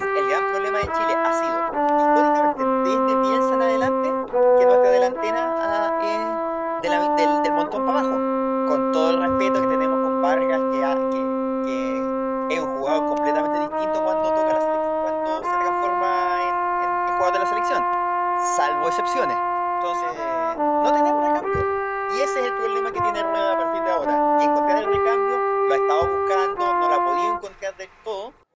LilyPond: \new Staff \with { instrumentName = "trombone" } { \time 4/4 \tempo 4 = 70 g'4 e'4 d'4 c'4~ | c'4 b4 e'2 | d'4 c'2.~ | c'2. d'4 |
dis'2 f'2~ | f'2.~ f'8 e'8 | d'4 g'4.~ g'16 f'16 e'4 | d'4 g'2 f'4 | }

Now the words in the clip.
El gran problema de Chile ha sido, históricamente, desde Bielsa en adelante, que nuestra delantera ah, es de la- del, del montón para abajo. Con todo el respeto que tenemos con Vargas, que, que, es un jugador completamente distinto cuando toca la cuando se transforma en, jugador de la selección, salvo excepciones. Entonces, no tenemos recambio. Y ese es el problema que tiene Rueda a partir de ahora. Y encontrar el recambio, lo ha estado buscando, no lo ha podido encontrar del todo.